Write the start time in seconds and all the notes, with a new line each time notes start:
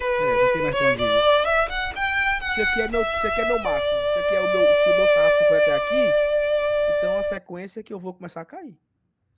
0.00 B4
0.71 C#5
0.98 D5
1.44 E5
1.69 F#5
1.95 G5
2.40 F#5
2.92 E5
3.64 D5